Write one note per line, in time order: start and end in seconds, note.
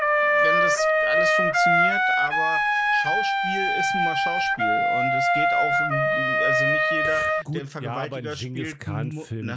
0.00 0.76 D5
0.76 1.52 D#5
1.53 1.90 F5
1.90 2.28 F#5
2.30 3.05 G#5
3.05 4.57 G5
4.58 5.90 F5
5.90 7.42 D#5